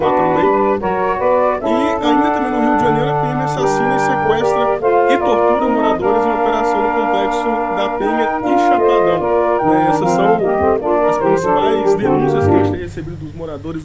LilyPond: <<
  \new Staff \with { instrumentName = "flute" } { \time 4/4 \tempo 4 = 150 b'2 cis''4 d''4 | e''4 fis''2.~ | fis''4 g''2 d''4 | f''4 d''4 dis''4 f''4~ |
f''1 | g''4 f''4 dis''4 d''4 | g''4 f''4 dis''4 d''4 | c''4 ais'4 a'8 g'4. | }
  \new Staff \with { instrumentName = "saxophone" } { \time 4/4 fis'4 b'4 ais'4 b'4 | a'1~ | a'4 ais'2. | c''4 ais'4. a'8 ais'4~ |
ais'1~ | ais'2 c''4 ais'4~ | ais'4. a'8 g'4 f'8 ais'8~ | ais'8 a'4 g'8 fis'4 d'4 | }
  \new Staff \with { instrumentName = "saxophone" } { \time 4/4 d'2 fis'2 | e'4 d'2.~ | d'2. g'4 | f'2 dis'4 d'4~ |
d'1 | dis'4 f'2. | dis'8 d'8 c'4 ais8 c'8 d'4 | g'8 d'4. c'8 ais4. | }
  \new Staff \with { instrumentName = "tuba" } { \time 4/4 b4 g4 fis4 b4 | cis'4 d'2 d4~ | d4 g4. a8 ais4 | a4 ais4 c'4 ais4~ |
ais1 | dis'4 d'4 a4 ais4 | dis4 f4 g8 a8 ais4 | e8 fis8 g4 d4 g,4 | }
>>